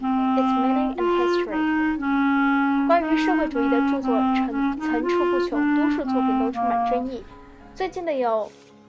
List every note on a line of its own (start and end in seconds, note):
0.00 0.95 C4
0.95 1.46 F4
1.48 1.98 D#4
1.98 2.98 C#4
2.98 3.49 D#4
3.51 3.99 C#4
3.99 4.49 C4
4.49 4.74 C#4
4.76 5.01 D#4
5.01 5.49 F4
5.49 6.00 D4
6.03 6.52 C4
6.52 7.02 A#3